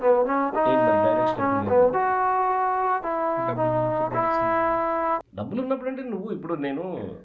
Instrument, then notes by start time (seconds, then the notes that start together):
trombone
0.00 B3
0.25 C#4
0.54 D#4
1.37 C#4
1.68 B3
1.93 F#4
3.02 E4
3.56 D#4
4.13 E4